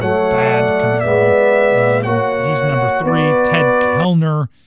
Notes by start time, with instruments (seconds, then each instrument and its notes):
0.00 tuba F#3, trombone A3, horn C#5, trumpet F#5
0.51 horn D5
1.00 tuba G#3, trombone B3, trumpet E5
2.03 tuba A#3, trombone F#4, horn C#5, trumpet F#5
3.03 tuba B3, horn B4, trumpet D5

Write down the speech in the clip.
a bad Camaro. Um, he's number three. Ted Kellner